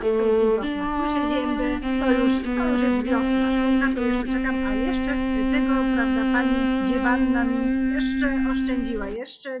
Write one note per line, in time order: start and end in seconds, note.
0.02 0.62 A3
0.62 1.82 D4
1.82 2.43 C4
2.44 3.05 B3
3.05 3.96 C4
3.96 4.26 B3
4.26 9.15 C4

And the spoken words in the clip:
absolutnie wiosna. Słyszę zięby, to już, to już jest wiosna. Na to jeszcze czekam, a jeszcze tego, prawda, pani dziewanna mi jeszcze oszczędziła, jeszcze